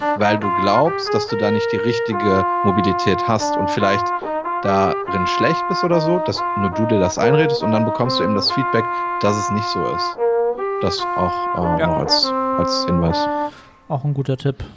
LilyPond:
\new Staff \with { instrumentName = "trombone" } { \time 4/4 \tempo 4 = 142 d'8 dis'8 f'4 g'8 gis'8 ais'4~ | ais'4 f'2. | d'4 f'4 dis'8 f'8 g'4 | f'2 dis'4 f'4 |
dis'4 ais4 dis'4 c'4 | f'1 | ais4 g'4 f'4. d'8 | dis'8 d'8 c'2 d'4 | }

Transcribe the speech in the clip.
weil du glaubst, dass du da nicht die richtige Mobilität hast und vielleicht darin schlecht bist oder so, dass nur du dir das einredest und dann bekommst du eben das Feedback, dass es nicht so ist. Das auch äh, ja. noch als, als Hinweis. Auch ein guter Tipp,